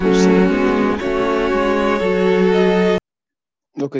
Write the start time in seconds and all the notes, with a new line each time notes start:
0.00 F#3 A3 C#4 F#4
0.48 G#3 B3
0.99 A3 C#4 F#4 C#5
1.52 G#3
1.99 F#3 F#4 A4
2.52 D#5